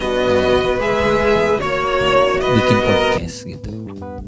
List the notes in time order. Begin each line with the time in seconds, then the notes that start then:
0.00 B3 F#4 B4 D#5
0.78 G#3 G#4 E5
1.59 A#3 F#4 C#5
2.40 B3 B4 D#5
2.82 A#4